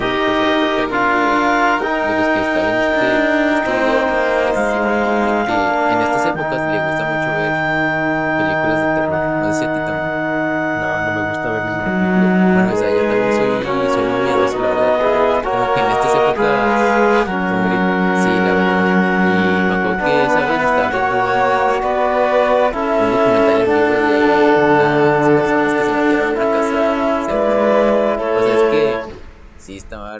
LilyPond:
<<
  \new Staff \with { instrumentName = "clarinet" } { \time 4/4 \tempo 4 = 66 dis''4 f''4 g''2~ | g''4 f''2 g''4~ | g''2 fis''2~ | fis''2 b'4 cis''4 |
dis''4 cis''8 dis''8 f''4 fis''4~ | fis''1 | d''4 e''4 fis''2~ | fis''4 e''4 d''4 cis''4 | }
  \new Staff \with { instrumentName = "violin" } { \time 4/4 ais'1 | c''2 ais'2~ | ais'1~ | ais'2 gis'4 fis'4~ |
fis'8 gis'8 ais'4 b'4 ais'4~ | ais'2 b'4 cis''4 | b'4 a'2.~ | a'2 b'4 a'4 | }
  \new Staff \with { instrumentName = "trombone" } { \time 4/4 g'4 f'4 dis'2~ | dis'2 d'4 dis'4~ | dis'1~ | dis'2. cis'4 |
dis'8 e'8 fis'4 gis'4 cis'4~ | cis'2 d'8 e'8 fis'4~ | fis'4 e'4 d'2~ | d'4 e'2. | }
  \new Staff \with { instrumentName = "cello" } { \time 4/4 dis'4 d'4 dis'4~ dis'16 d'8. | c'8 ais8 gis4 ais4 dis4~ | dis1~ | dis4 fis4 gis4 ais4 |
b4 ais4 gis4 fis4~ | fis2 b4 ais4 | b4 cis'4 d'4 d4 | d'4 cis'4 gis4 a4 | }
>>